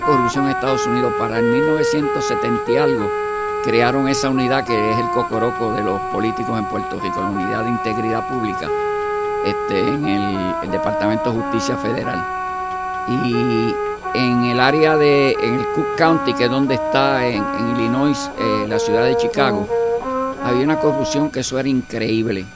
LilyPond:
\new Staff \with { instrumentName = "trombone" } { \time 4/4 \tempo 4 = 90 f'8 fis'8 gis'4 ais'4 gis'4 | ais'8 gis'2 fis'8 f'4 | fis'2~ fis'8 f'8 fis'4~ | fis'4 gis'2 fis'8 e'8 |
dis'4 cis'4 fis'2 | gis'4 fis'2 gis'4 | cis'4 dis'4 cis'4. c'8 | ais4 gis8 ais8 c'8 cis'8 dis'4 | }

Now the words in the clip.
corrupción en Estados Unidos. Para el 1970 y algo crearon esa unidad que es el cocoroco de los políticos en Puerto Rico, la unidad de integridad pública, este, en el, el Departamento de Justicia Federal. Y en el área de, en el Cook County, que es donde está en, en Illinois, eh, la ciudad de Chicago, había una corrupción que eso era increíble.